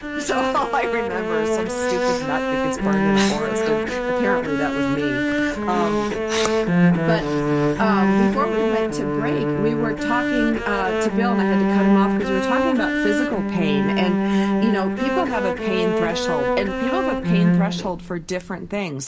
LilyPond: \new Staff \with { instrumentName = "cello" } { \time 4/4 \tempo 4 = 108 d'8 c'8 ais4 a4 b4 | c'4 g4 a4 b4 | cis'4 d'4 gis4 a4 | f8 e8 d4 g4 a4 |
d2 d'4 ais8 a8 | g2 c'4 d'4 | g2. c'8 b8 | a4 b4 c'4 f4 | }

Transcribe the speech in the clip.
So all I remember is some stupid nut that gets burned in a forest. And apparently that was me. Um, but um, before we went to break, we were talking uh, to Bill, and I had to cut him off because we were talking about physical pain. And, you know, people have a pain threshold, and people have a pain threshold for different things.